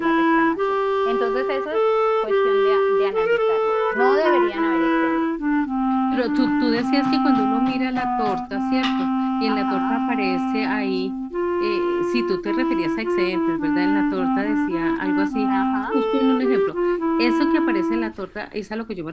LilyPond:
\new Staff \with { instrumentName = "clarinet" } { \time 4/4 \tempo 4 = 106 e'4 g'2 a'4 | g'4. a'16 ais'16 a'4 g'8 f'8 | e'4. d'8 c'4 d'4 | c'2 b4 c'4~ |
c'1 | f'2 e'4 f'8 e'8 | d'4 c'8 d'8 e'8 d'8 c'4 | a'4 g'8 f'8 e'2 | }